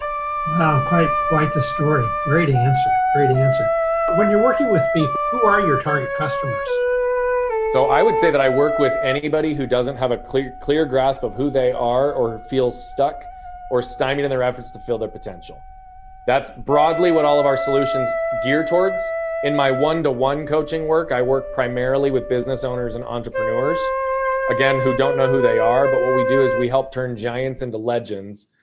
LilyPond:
\new Staff \with { instrumentName = "flute" } { \time 4/4 \tempo 4 = 72 d''2. fis''4 | e''2 d''4 cis''4 | b'4 a'4 e''4 fis''4~ | fis''1~ |
fis''1 | e''1 | d''1 | c''2 b'4 c''4 | }